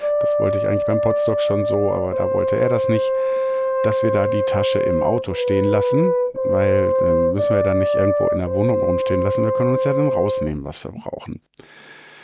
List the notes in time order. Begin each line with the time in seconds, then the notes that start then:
0.00 D5
2.11 C5
5.27 B4
6.34 C5
7.36 D5
8.43 C5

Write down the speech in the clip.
das wollte ich eigentlich beim Potstock schon so, aber da wollte er das nicht, dass wir da die Tasche im Auto stehen lassen, weil dann müssen wir dann nicht irgendwo in der Wohnung rumstehen lassen. Wir können uns ja dann rausnehmen, was wir brauchen.